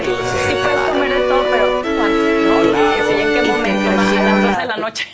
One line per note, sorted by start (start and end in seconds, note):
0.00 0.93 A#3
0.00 1.82 F#4
0.00 0.93 C#5
0.00 0.93 F#5
0.93 1.85 B3
0.93 1.83 B4
0.93 1.83 D5
1.83 2.76 C#4
1.83 2.74 E4
1.83 3.64 A4
1.83 2.74 E5
2.74 4.55 D4
2.74 3.65 D4
2.74 3.65 F#5
3.64 4.55 G3
3.64 4.55 B4
3.64 4.55 G5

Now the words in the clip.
Y. Sí puedes comer de todo, pero ¿cuánto? ¿no? Oye, Claro. Sí, ¿en qué ¿Y momento? ¿no? A las 12 de la- noche.